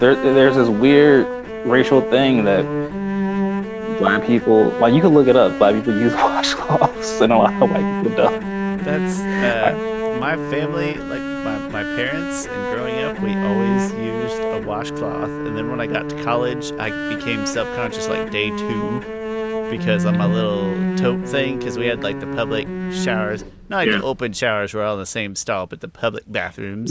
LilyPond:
\new Staff \with { instrumentName = "cello" } { \time 4/4 \tempo 4 = 82 c'4 b4 a4 d4 | g4 a4 b4 cis'4 | d'8 cis'8 b8 a8 g4 a8 g8 | fis8 g8 a4 d4 cis'4 |
d'8 cis'8 b8 a8 g4 a4 | d2. d'8 cis'8 | b8 a8 gis4 a4 f4 | fis4 b,4 cis4 fis4 | }